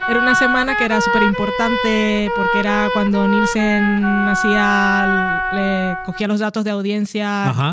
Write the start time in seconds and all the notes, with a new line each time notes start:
0.00 F#4
0.66 G#4
0.89 A#4
1.32 B4
2.25 A#4
2.65 B4
3.12 A#4
3.56 G#4
4.01 F#4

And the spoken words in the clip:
Era una semana que era súper importante porque era cuando Nielsen hacía. Le cogía los datos de audiencia Ajá.